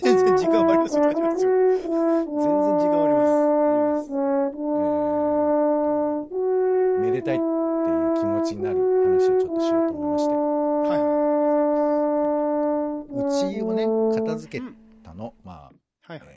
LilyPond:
\new Staff \with { instrumentName = "horn" } { \time 4/4 \tempo 4 = 133 fis'4 e'4 d'8 e'8 fis'4 | e'4 d'2.~ | d'4 cis'4 d'2~ | d'2 fis'2 |
e'2. fis'4~ | fis'4 e'4 d'2~ | d'1~ | d'4 cis'4 a2 | }